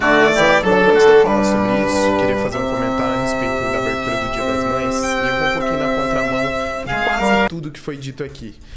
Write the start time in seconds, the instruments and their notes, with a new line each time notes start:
0.00 bassoon D3, saxophone A3, oboe F#4, violin D5
0.35 bassoon E3, oboe G4
0.61 bassoon F#3, saxophone D4, oboe A4, violin A4
0.94 bassoon D3, oboe F#4
1.25 bassoon G3, oboe G4, violin B4
1.88 bassoon G2
2.49 bassoon C3, saxophone C4, violin E5
4.37 bassoon C4
5.01 violin G5
5.60 violin E5
6.86 bassoon G#3, oboe G#4, violin F5
7.18 bassoon G3, oboe A#4